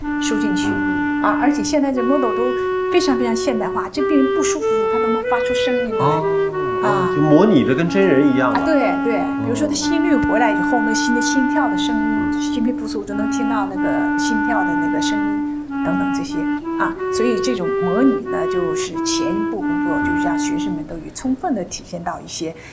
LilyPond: \new Staff \with { instrumentName = "clarinet" } { \time 4/4 \tempo 4 = 92 d'2. fis'4~ | fis'2 g'4 a'4 | b'4 a'8 g'8 fis'2 | cis'2. d'4~ |
d'1 | cis'4 d'2. | cis'4 d'8 e'8 fis'4 g'4 | fis'4 e'4 d'2 | }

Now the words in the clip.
输进去，啊，而且现在这 model 都 非常非常现代化，这病人不舒服他都能发出声音来。哦。啊，就模拟的跟真人一样啊！对对，比如说他心率回来以后，那心的心跳的声音，心肺复苏就能听到那个心跳的那个声音，等等这些啊。所以这种模拟呢，就是前一步工作，就是让学生们都有充分的体现到一些